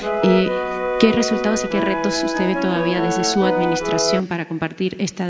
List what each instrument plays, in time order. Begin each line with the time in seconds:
0.00 bassoon G#3, saxophone G#4, clarinet B4, flute E5
0.19 bassoon A#3
0.42 bassoon B3, saxophone F#4, flute D#5
1.26 bassoon B2
1.68 bassoon E3, saxophone E4, flute G#5
2.12 bassoon E4
2.33 bassoon D#4
2.53 bassoon C#4, clarinet C#5
2.72 bassoon B3
2.95 bassoon A3, flute F#5
3.37 bassoon B3, saxophone D#4, clarinet B4
3.78 bassoon E3, saxophone G#4, flute E5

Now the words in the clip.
Eh, ¿Qué resultados y qué retos usted ve todavía desde su administración para compartir esta